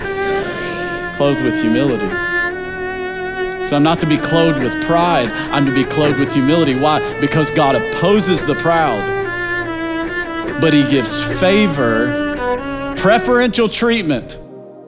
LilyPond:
\new Staff \with { instrumentName = "cello" } { \time 4/4 \tempo 4 = 143 g'4 f'2 dis'4~ | dis'8 gis'8 f'4 fis'2~ | fis'4. e'8 d'4 dis'4 | cis'8 dis'8 e'8 fis'8 gis'8 fis'8 e'4 |
gis'4 a'2~ a'8 g'8 | f'4 g'4 f'4 e'4 | f'8 e'8 d'4 e'8 d'8 cis'4 | d'4. b8 cis'4 fis'4 | }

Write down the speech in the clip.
humility. clothed with humility. So I'm not to be clothed with pride, I'm to be clothed with humility. Why? Because God opposes the proud but he gives favor, preferential treatment.